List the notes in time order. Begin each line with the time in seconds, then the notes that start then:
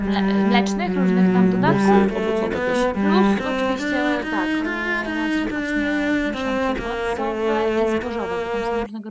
0.01 G3
0.86 F#3
1.66 G3
2.09 A3
2.53 B3
2.95 G3
3.38 C4
3.78 D4
4.23 D#4
4.65 F4
5.05 D#4
5.50 D4
6.33 C4
6.78 A#3
7.16 A3
8.01 A#3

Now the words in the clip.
mle- mlecznych, różnych tam dodatków. Musy owocowe też. Plus oczywiście e, tak, raz, że właśnie mieszanki owocowe i zbożowe, bo tam są różnego